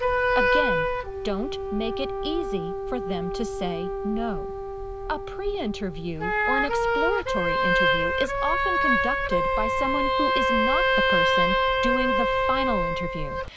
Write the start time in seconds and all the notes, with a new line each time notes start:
0.00 B4
1.03 G4
6.20 G#4
6.69 A#4
7.26 C5
8.27 C#5
9.29 C5